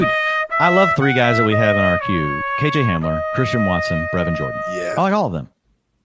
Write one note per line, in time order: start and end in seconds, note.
0.00 0.48 D#5
0.50 1.00 E5
1.00 1.23 F#5
1.23 1.48 E5
1.50 2.00 D#5
2.00 3.00 C#5
3.01 5.01 D#5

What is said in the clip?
Dude, I love three guys that we have in our queue: KJ Hamler, Christian Watson, Brevin Jordan. Yeah. I like all of them.